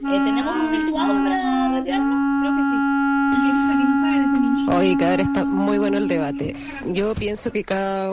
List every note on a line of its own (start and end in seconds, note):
0.00 0.47 C#4
0.48 0.92 D#4
0.92 1.38 C#4
1.38 1.84 C4
1.84 6.96 C#4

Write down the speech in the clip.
Eh, ¿Tenemos Ah, un último audio para retirarnos? Creo que sí. Oye, cabrón, está muy bueno el debate. Yo pienso que cada